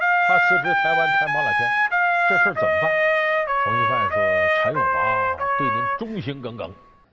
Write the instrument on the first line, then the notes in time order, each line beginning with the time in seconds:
trumpet
0.00 F5
0.64 G5
1.26 G#5
1.90 F5
2.55 D#5
3.47 C#5
4.10 D#5
4.75 C5
5.38 C#5